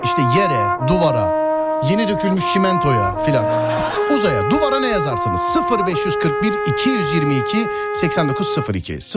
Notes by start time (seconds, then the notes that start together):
0.00 F4
0.79 D#4
2.37 F4
3.13 D#4
3.93 G#4
5.11 F4
5.92 G#4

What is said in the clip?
İşte yere, duvara, yeni dökülmüş çimentoya filan. Uzaya, duvara ne yazarsınız? 0541 222 8902